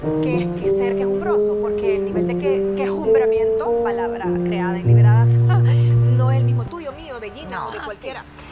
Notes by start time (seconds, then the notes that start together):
0.02 D#3
0.31 F3
0.62 G3
1.23 G#3
1.82 G3
2.13 F3
2.42 G3
3.03 A3
3.63 A#3
4.23 F3
4.84 A#2